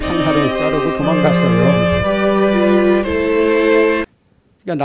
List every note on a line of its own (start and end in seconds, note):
0.00 1.01 C4
0.00 0.49 D#4
0.00 0.51 D5
0.00 1.03 D#5
0.49 1.00 G4
0.49 2.02 C5
1.01 2.02 F3
1.01 2.03 G#4
1.01 3.03 D5
2.02 3.04 G3
2.02 2.53 G4
2.02 3.04 B4
2.53 3.03 F4
3.03 4.04 A3
3.03 4.04 E4
3.03 4.04 A4
3.03 4.04 C5